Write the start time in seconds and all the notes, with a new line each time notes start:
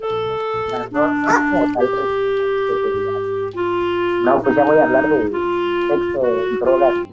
0.00 A4
0.91 D4
1.77 G4
3.54 F4
4.41 D#4
5.30 F4
6.19 F#4
6.63 F4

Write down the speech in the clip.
reggaetón, o sea, no, no es como tal reggaetón, así que te digas, no, pues ya voy a hablar de sexo, drogas,